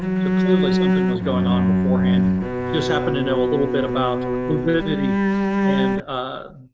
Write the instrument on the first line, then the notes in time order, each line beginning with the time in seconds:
cello
0.00 F#3
1.21 F#2
2.41 B2
4.79 G3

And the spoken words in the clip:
so clearly something was going on beforehand. You just happen to know a little bit about lividity, and uh,